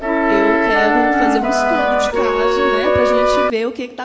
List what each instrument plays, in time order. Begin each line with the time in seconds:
0.00 bassoon C#4, clarinet E4, oboe A4, flute E5
0.70 clarinet D4, bassoon D4, flute F#5
1.08 clarinet C#4
1.39 bassoon G#3, clarinet B3, oboe B4, flute E5
1.76 flute D5
2.10 bassoon A#3, clarinet F#4, flute C#5, oboe C#5
2.81 bassoon B3, flute D5
3.16 oboe B4